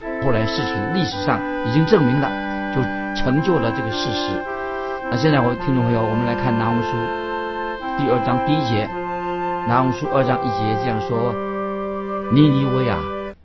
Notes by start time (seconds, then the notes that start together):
0.00 C4 E4 A4 E5
0.56 F#5
1.10 B3 D4 B4 G5
2.24 G3
3.34 C4 E4 C5
3.87 D4 F4
4.44 E4 G4
5.01 C4 E4
5.55 F3 F4 A5
6.08 G3
6.67 A3
7.78 C4 E4 G5
8.85 F3 F4 A5
10.00 E3 G4 G5
10.56 F3
11.10 G3 D5
12.22 B4